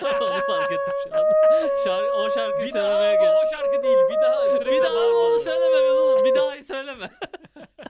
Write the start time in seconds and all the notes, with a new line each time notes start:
0.01 C#5
1.11 D#5
1.61 C#5
2.71 D#5
3.58 C#5
3.82 C5
4.10 D#5
4.35 C#5
4.65 C5
4.89 A#4
5.44 C5